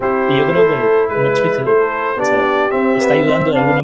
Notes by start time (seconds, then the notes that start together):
0.00 C4 E4 G4 C5
0.55 A3 A4
1.09 G#3 B4
1.64 A3 A4 C5
2.15 B3 D4 G4 D5
2.70 C4 E5
2.99 B3
3.26 C4 C5
3.52 D4 B4 F5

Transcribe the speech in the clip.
Y yo creo que Netflix eh, o sea, está ayudando de alguna